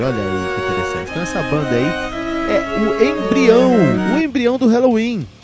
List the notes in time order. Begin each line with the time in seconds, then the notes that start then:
0.00 A#3 F#4 C#5 F#5
1.06 C4 D#4 D#5 G#5
1.62 F#5
2.11 C#4 E4 E5
2.66 G#4 C#5
3.15 F#3 A4 D#5
3.68 D#4 C5 E5
3.96 A#4 F#5